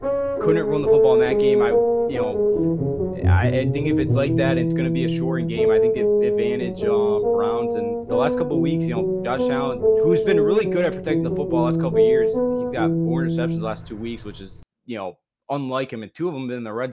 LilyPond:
\new Staff \with { instrumentName = "tuba" } { \time 4/4 \tempo 4 = 141 cis'4 gis4 a4 gis4 | ais4 b8 gis8 e8 cis8 fis8 fis,8 | b,8 cis8 dis8 b,8 e2~ | e4 a4 gis4. fis8 |
gis4 ais2 b4 | e4 fis4 b4 a4 | gis4 fis4 e8 fis8 e4 | a4 b4 e2 | }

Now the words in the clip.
couldn't run the football in that game. I, you know, I, I, think if it's like that, it's going to be a shortened game. I think advantage um, Browns and the last couple weeks, you know, Josh Allen, who's been really good at protecting the football last couple years, he's got four interceptions last two weeks, which is you know unlike him, and two of them in the red